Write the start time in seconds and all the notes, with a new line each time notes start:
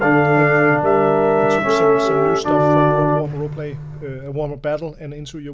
0.00 D3 D4 A4 F5
0.82 G3 A#4 E5
1.62 A3 C#4 A4
2.03 G4
2.43 D3 D4 F#4 D5